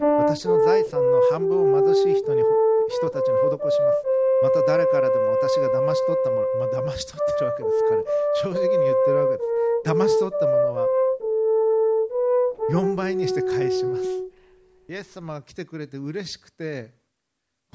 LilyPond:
\new Staff \with { instrumentName = "horn" } { \time 4/4 \tempo 4 = 134 d'4 a'4 b'4 g'4~ | g'4 a'4. b'8 c''4 | d''4 c''2.~ | c''1 |
d''4 a'4 d''4 c''4~ | c''4 ais'4 a'4 d''4 | c''4 a'2 b'4 | a'8 g'8 fis'2. | }